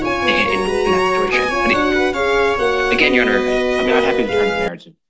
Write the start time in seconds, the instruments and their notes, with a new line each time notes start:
0.00 tuba C#4, horn F4, viola C#5, violin G#5
0.22 tuba B3
0.43 tuba A#3, horn F#4, violin A#5
0.65 tuba G#3, viola B4
0.86 tuba F#3, viola C#5
1.30 tuba B3, viola D#5, violin G#5
1.49 tuba C#4, horn F4, viola C#5
1.72 tuba D4, horn F#4, violin F#5
1.94 viola B4
2.12 tuba C#4, horn G#4, viola C#5, violin F5
2.57 tuba A#3, horn F#4, violin F#5
2.99 tuba B3, viola B4, violin D#5
3.87 tuba A#3
4.27 tuba G#3, horn G#4, violin F5